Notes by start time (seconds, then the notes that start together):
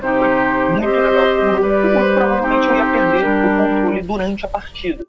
0.00 C3 D#4 G4 C5
0.80 C4 G4 C5 D#5
1.61 G3 B4 D5
2.01 C5
2.39 C4 D#4 G4
3.19 G3 D4 A#4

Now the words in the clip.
que foi muito legal pro grupo, porque muito provavelmente eu ia perder o controle durante a partida.